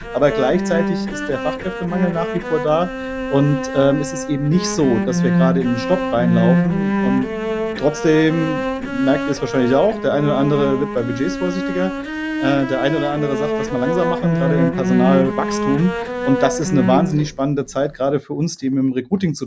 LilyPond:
\new Staff \with { instrumentName = "cello" } { \time 4/4 \tempo 4 = 112 ais8 a8 g4 d'8 c'8 ais8 g8 | a8 b8 c'2.~ | c'8 gis8 g8 f4 c'4 f8~ | f8 g4 a4 ais4 c'8~ |
c'8 cis'4 ais4 gis4.~ | gis8 cis'2 dis'4 e'8~ | e'8 a4 b4 e4 fis8~ | fis8 gis4 ais8 b4 fis4 | }